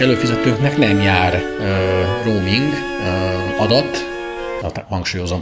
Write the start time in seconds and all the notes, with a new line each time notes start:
0.00 C#4 E4 A4 E5
0.57 D4 F#5
1.14 F#4
1.67 B3 D5 G#5
2.25 C#4 F4 C#5
4.08 A#3
4.36 C5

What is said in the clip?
előfizetőknek nem jár ö, roaming ö, adat, hangsúlyozom